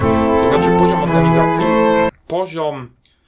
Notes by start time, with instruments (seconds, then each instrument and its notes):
0.00 double bass A3, saxophone C4, flute E4, violin A4
0.53 double bass F3, flute A4
1.05 double bass E3, saxophone E4, flute G#4, violin B4
1.58 double bass A3, flute A4, violin C5